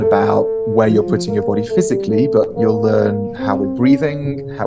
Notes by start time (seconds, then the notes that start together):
0.00 A3
0.86 F3
1.27 A#3
1.69 A3
1.89 G3
2.09 A3
2.55 A#3
3.38 C4
3.80 C#4
4.23 C#3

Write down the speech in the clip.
about where you're putting your body physically, but you'll learn how we're breathing, how